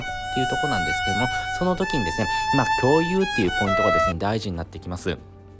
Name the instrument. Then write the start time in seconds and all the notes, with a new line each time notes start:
violin
0.00 F#5
1.80 A5
3.21 G#5
3.47 F#5
3.66 E5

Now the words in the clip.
っていうとこなんですけどもその時にですねまあ共有っていうポイントがですね大事になってきます。